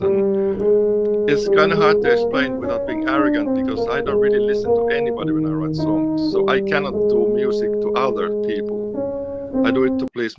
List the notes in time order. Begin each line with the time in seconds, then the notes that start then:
0.00 G3
0.58 G#3
1.46 G3
1.71 G#3
2.03 A#3
2.32 C4
2.63 C#4
2.87 D#4
3.16 D4
3.45 C4
3.76 A#3
4.06 G#3
4.65 A#3
5.19 D#3
5.78 D#4
6.31 G3
6.92 G#3
8.93 C#4
9.53 C4